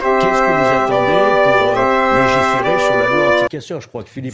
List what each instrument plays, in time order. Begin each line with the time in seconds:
0.00 bassoon C4, saxophone G4, trumpet C5, violin E5
0.88 bassoon B3, trumpet D5, violin D5
1.74 bassoon C4, trumpet C5, violin E5
2.63 bassoon B3, trumpet D5, violin D5
3.06 saxophone F4